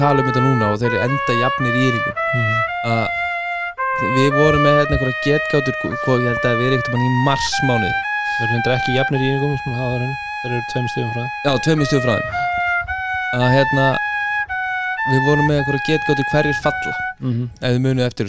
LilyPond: \new Staff \with { instrumentName = "trumpet" } { \time 4/4 \tempo 4 = 112 a'4. b'8 cis''4 d''4 | e''4 f''2 c''4 | d''4 dis''2 d''4~ | d''4 ais''4 g''4 gis''4 |
g''4 gis''2.~ | gis''2 dis''4 f''4 | fis''4 a''4 gis''4 fis''4 | a''4 gis''2 fis''4 | }